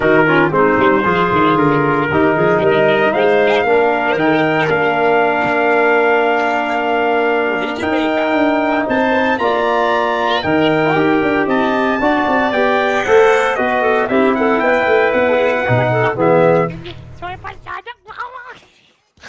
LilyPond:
<<
  \new Staff \with { instrumentName = "trumpet" } { \time 4/4 \tempo 4 = 115 ais'4 c''2 ais'4~ | ais'4 dis''4 f''2 | g''4 f''2.~ | f''2. g''4~ |
g''4 a''4 ais''2 | g''2 a''2 | g''4 fis''4 dis''4 e''8 fis''8 | g''4 fis''2 e''4 | }
  \new Staff \with { instrumentName = "clarinet" } { \time 4/4 fis'8 f'8 dis'4 gis'2 | g'8 gis'8 ais'4 c''4 ais'4~ | ais'1~ | ais'1~ |
ais'4 c''4 d''2 | ais'2 dis''4 d''4~ | d''4 c''4 b'8 a'8 g'8 a'8 | b'2~ b'8 a'8 gis'4 | }
  \new Staff \with { instrumentName = "trombone" } { \time 4/4 dis'8 cis'8 c'4 f'2 | dis'2. d'4 | dis'4 d'2.~ | d'2. dis'4~ |
dis'2 f'2 | dis'4 g'2 fis'4 | g'4 a'4 fis'4 e'4~ | e'2 dis'4 b4 | }
  \new Staff \with { instrumentName = "tuba" } { \time 4/4 dis4 gis8 g8 f8 dis8 d4 | dis8 f8 g4 gis4 ais4 | dis4 ais2.~ | ais2. dis'4 |
d'4 c'4 ais2 | dis4 dis'8 d'8 c'4 d'8 c'8 | b4 a4 b4 c'4 | b8 a8 b4 b,4 e4 | }
>>